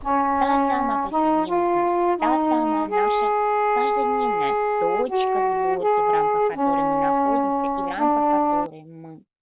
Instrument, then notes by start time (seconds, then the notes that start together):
saxophone
0.02 C#4
1.10 D#4
1.46 F4
2.17 D#4
2.88 G#4
5.06 F#4
5.79 G#4
6.52 C#4
7.95 D4